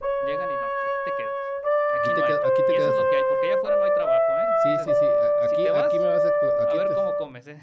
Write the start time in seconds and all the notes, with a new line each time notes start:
0.01 C#5
1.63 D5
2.43 C5
3.65 D5
4.04 E5
4.86 D5